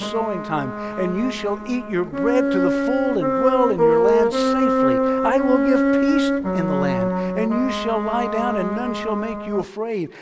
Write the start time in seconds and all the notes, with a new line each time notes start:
0.00 G#3
2.11 C#4
3.20 C4
3.77 A#3
4.31 C4
5.34 C#4
6.43 F#3
7.48 G#3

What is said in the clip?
sowing time, and you shall eat your bread to the full and dwell in your land safely. I will give peace in the land, and you shall lie down, and none shall make you afraid.